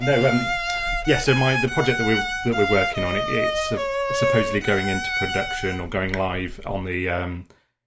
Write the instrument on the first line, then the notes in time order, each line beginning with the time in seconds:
violin
0.00 F5
1.04 F#5
1.25 G#5
1.67 F#5
2.52 F5
2.94 D#5
3.77 C#5
4.60 F#5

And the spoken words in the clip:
No, um, yeah. So my the project that we're that we're working on it, it's uh, supposedly going into production or going live on the um,